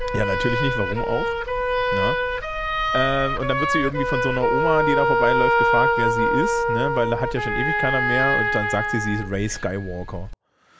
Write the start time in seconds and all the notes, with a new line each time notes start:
0.00 B4
0.95 A#4
1.46 B4
2.41 D#5
3.41 C#5
3.93 B4
4.41 A#4
7.35 G#4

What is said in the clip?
Ja, natürlich nicht. Warum auch? Na? Ähm, und dann wird sie irgendwie von so einer Oma, die da vorbeiläuft, gefragt, wer sie ist, ne? weil da hat ja schon ewig keiner mehr. Und dann sagt sie, sie ist Ray Skywalker.